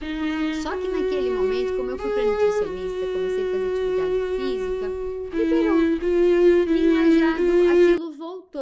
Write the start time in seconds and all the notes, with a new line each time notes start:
0.01 D#4
0.68 F#4
1.98 G#4
2.65 F#4
5.32 E4
6.01 F4
6.66 E4
7.36 F4